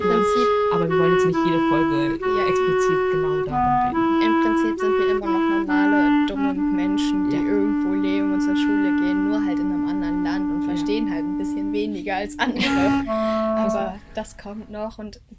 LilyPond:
\new Staff \with { instrumentName = "clarinet" } { \time 4/4 \tempo 4 = 138 gis'2 fis'4 e'4~ | e'4 fis'2. | b4 e'2 fis'4 | e'4 d'4. cis'8 d'4~ |
d'1~ | d'1~ | d'1~ | d'4 cis'4 a2 | }